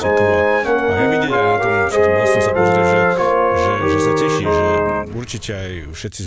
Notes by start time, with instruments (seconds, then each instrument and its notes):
0.00 tuba G#3, trombone D#4, horn C5, trumpet G#5
0.62 tuba A#3, trombone C#4, horn A#4, trumpet F#5
0.96 tuba C4, trombone D#4
1.26 tuba C#4, trombone F4, horn G#4, trumpet F5
1.58 trombone G4, horn A#4
1.91 tuba G#3, trombone G#4, horn C5, trumpet D#5
2.22 tuba G3
2.54 tuba F3, trombone A4, trumpet F5
3.16 tuba A#3, trombone F4, trumpet C#5
3.78 tuba D#3, trombone G4, horn A#4
4.43 tuba G#3, trombone D#4, horn G#4, trumpet C5